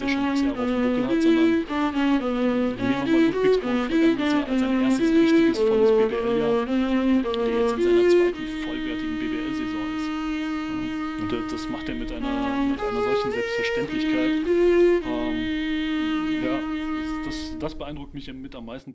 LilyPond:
\new Staff \with { instrumentName = "viola" } { \time 4/4 \tempo 4 = 108 cis'4 b4 e'4 d'8 cis'8 | b4 cis'8 e'8 fis'8 b8 e'8 d'8 | c'4 e'4 a4 ais4 | c'4 ais4 f'4 dis'4~ |
dis'1~ | dis'2 cis'4 gis'4 | ais'4 dis'4 f'4 dis'4~ | dis'1 | }